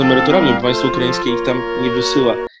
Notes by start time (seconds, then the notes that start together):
0.00 F3 C4 A4 F5
0.29 G3 A#4
0.61 A3 F4 C5
0.92 F3 A4
1.25 A#3 A#4 C#5
1.88 F#4